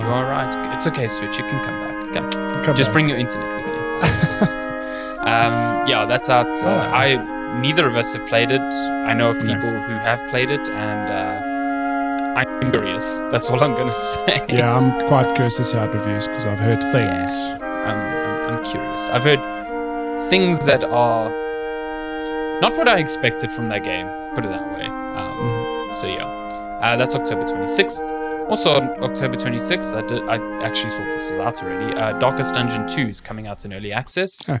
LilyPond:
<<
  \new Staff \with { instrumentName = "flute" } { \time 4/4 \tempo 4 = 58 gis'4 c''4 dis''4 c''8 cis''8 | dis''4 f''4 fis''4 gis''4 | f''4 gis''4. fis''8 f''4 | dis''4 f''4 fis''8 f''8 dis''4 |
f''4 dis''4 f''2 | g''1~ | g''4 f''2 g''8 f''8 | dis''4 c''4 ais'4 gis'4 | }
  \new Staff \with { instrumentName = "oboe" } { \time 4/4 dis'4 gis'4 ais'4 gis'4~ | gis'4 f'4 ais'4 gis'4~ | gis'1~ | gis'4 c''4 ais'4. gis'8~ |
gis'4 g'4 c''4 ais'4~ | ais'1 | c''2 ais'2~ | ais'4. gis'4 g'8 f'4 | }
  \new Staff \with { instrumentName = "clarinet" } { \time 4/4 c'4 dis'2.~ | dis'4 f'4 dis'2 | cis'2 dis'4 cis'4 | dis'4 gis'4 cis'4 dis'4 |
cis'4 dis'2 d'4 | dis'1~ | dis'2 d'4 dis'8 d'8 | dis'2~ dis'8 cis'8 c'4 | }
  \new Staff \with { instrumentName = "bassoon" } { \time 4/4 gis,4 gis4 g4 gis8 ais8 | c'4 d'4 dis'4 c'4 | cis'2 c'4 cis'4 | c'4 ais8 gis8 ais4 c'4 |
cis'4 c'8 ais8 gis4 ais4 | dis2. dis'8 d'8 | c'8 ais8 gis4 ais4 dis4 | g4 gis4 dis4 f4 | }
>>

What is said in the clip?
You are right. It's okay, Switch. You can come back. Come. Come Just back. bring your internet with you. Um, yeah, that's out. Uh, Oh. I neither of us have played it. I know of No. people who have played it, and uh, I'm curious. That's all I'm gonna say. yeah, I'm quite curious to see how it reviews because I've heard things. I'm, I'm I'm curious. I've heard things that are not what I expected from that game. Put it that way. Um, Mhm. So yeah, uh, that's October 26th. Also on October 26th, I did, I actually thought this was out already. Uh, Darkest Dungeon 2 is coming out in early access, Ah.